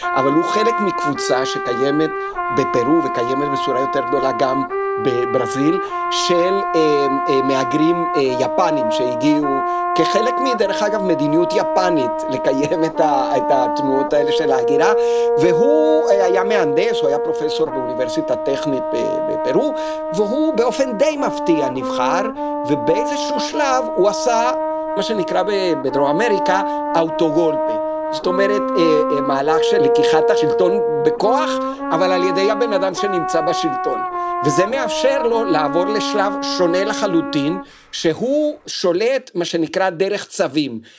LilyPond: \new Staff \with { instrumentName = "trombone" } { \time 4/4 \tempo 4 = 51 f'4 g'4 f'2 | g'4 f'2 dis'4 | f'4 dis'2 d'4 | ais2. dis'4~ |
dis'2 d'8 c'8 d'4 | dis'2 d'4 dis'4 | c'4 ais4. c'8 cis'4 | fis'4 f'8 dis'8 cis'2 | }